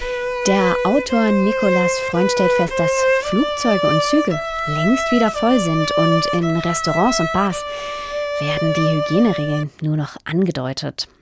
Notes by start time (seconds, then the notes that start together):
0.00 B4
1.08 C5
2.13 B4
2.69 C5
3.22 D5
4.30 E5
5.33 D5
6.42 E5
7.50 D5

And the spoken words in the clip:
Der Autor Nikolas Freund stellt fest, dass Flugzeuge und Züge längst wieder voll sind und in Restaurants und Bars werden die Hygieneregeln nur noch angedeutet.